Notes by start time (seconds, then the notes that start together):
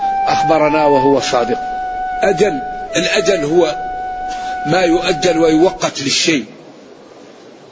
0.00 G5
0.57 A5
1.16 F#5
2.87 E5
3.48 F#5